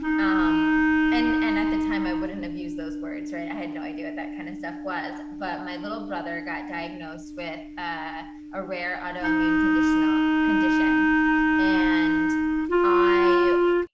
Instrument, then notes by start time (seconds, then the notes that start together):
clarinet
0.00 D#4
2.29 D4
9.21 D#4
12.68 F4